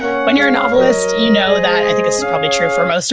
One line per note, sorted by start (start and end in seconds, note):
0.00 0.34 A#3
0.00 0.73 C#4
0.00 1.47 C#5
0.00 0.37 F#5
0.34 0.71 G#3
0.34 0.75 F5
0.73 1.46 F#3
0.73 1.46 A#4
0.73 2.21 D#5
1.46 2.18 G#3
1.46 2.92 G#4
1.46 2.21 C5
2.18 2.91 C#4
2.18 2.92 C#5
2.18 2.92 F5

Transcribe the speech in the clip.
when you're a novelist, you know that I think this is probably true for most